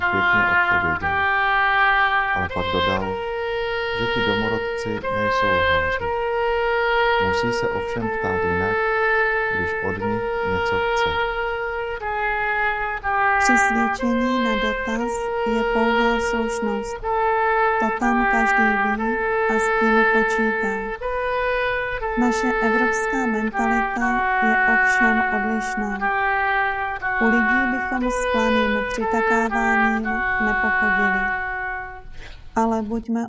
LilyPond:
\new Staff \with { instrumentName = "oboe" } { \time 4/4 \tempo 4 = 60 f'4 g'4. c''8 ais'4~ | ais'4 c''4 ais'2 | a'2 ais'2 | gis'4 g'4 c''4 ais'4~ |
ais'4 a'4 g'4 a'4~ | a'4 b'4 a'4. g'8 | fis'2 g'4 fis'4 | b'4 a'8 g'8 fis'2 | }